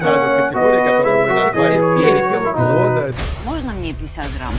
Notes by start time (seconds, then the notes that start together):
0.00 A#3 C#4 C#5 F#5
0.52 B3 F#4 B4 D#5
1.03 G#3 E4 E5
1.27 F#3 F#4 A#4
1.53 E3 G#4 B4 D#5
1.81 C#5
2.03 F#3 F#4
2.30 A#4
2.44 E4
2.53 B2 D#4 F#4 B4